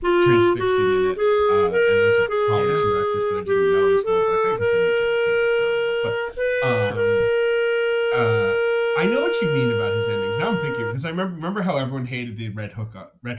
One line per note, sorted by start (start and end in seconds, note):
0.02 0.57 F4
0.57 1.14 F#4
1.15 1.70 G#4
1.70 2.28 A#4
2.28 3.43 G#4
3.46 4.03 G4
4.03 4.58 A4
4.58 6.31 A#4
6.36 6.94 B4
6.94 10.95 A#4